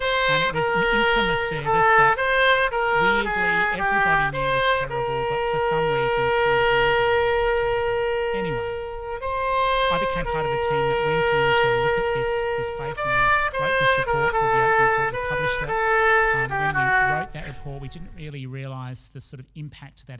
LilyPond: \new Staff \with { instrumentName = "oboe" } { \time 4/4 \tempo 4 = 111 c''4 ais'2 a'4 | c''4 ais'4 gis'4 g'4 | c''4 ais'2.~ | ais'1~ |
ais'4 c''2 ais'4~ | ais'1 | d''4 c''4 ais'8 a'4. | b'4 a'4. g'8 fis'4 | }